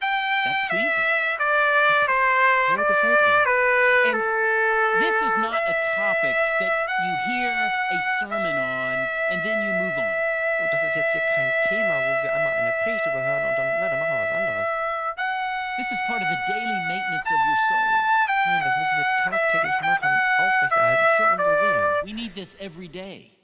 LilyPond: \new Staff \with { instrumentName = "trumpet" } { \time 4/4 \tempo 4 = 87 g''4 e''4 d''4 c''4 | d''4 b'4 a'2 | e''2 fis''2 | e''1~ |
e''1~ | e''2 fis''2~ | fis''4 a''4. g''8 fis''4 | e''8 fis''16 g''16 fis''4 e''4 d''4 | }